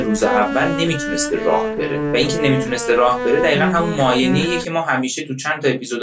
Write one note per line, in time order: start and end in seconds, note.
0.00 0.22 A3
0.22 0.42 B3
0.42 0.87 C#4
0.88 1.33 D4
1.34 1.77 A3
1.77 2.21 D3
2.24 2.67 A3
2.67 3.11 A#3
3.11 3.53 B3
3.53 3.76 F#3
3.77 3.99 G#3
4.01 4.22 A#3
4.22 4.44 F#3
4.45 4.65 B3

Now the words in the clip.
روز اول نمی‌تونسته راه بره. و اینکه نمی‌تونسته راه بره دقیقا همون معاینه که ما همیشه تو چند تا اپیزود